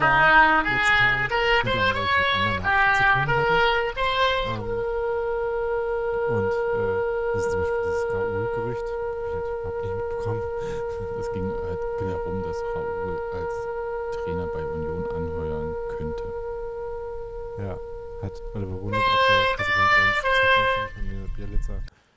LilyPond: \new Staff \with { instrumentName = "oboe" } { \time 4/4 \tempo 4 = 92 dis'4 gis'4 ais'8 c''8 cis''4 | g'4 ais'4 c''4 ais'4~ | ais'1~ | ais'1~ |
ais'1~ | ais'1~ | ais'1~ | ais'4 c''4 d''4 c''4 | }